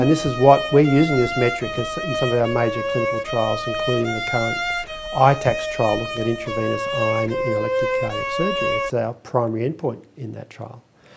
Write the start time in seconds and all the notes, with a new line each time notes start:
0.00 D#5
0.84 F5
1.61 D#5
2.44 C#5
3.24 D#5
4.04 F5
4.86 D#5
6.46 C#5
7.29 C5
8.09 C#5